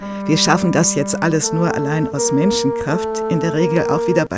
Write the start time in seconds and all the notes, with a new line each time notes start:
0.00 G3
1.40 A3
2.16 A#3
2.86 A3
3.57 A#3